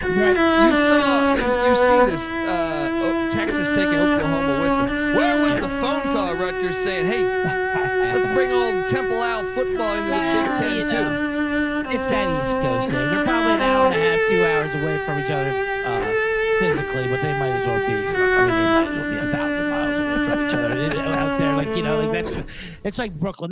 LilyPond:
\new Staff \with { instrumentName = "cello" } { \time 4/4 \tempo 4 = 86 fis'8 e'8 d'8 cis'8 b4 e'4~ | e'4 d'4 cis'4 d'4 | cis'4 fis'2.~ | fis'2 e'4 d'4~ |
d'4 c'4. d'8 e'8 c'8 | a'4 g'2 a'4 | g'2 fis'8 e'8 d'4~ | d'2 cis'4 a4 | }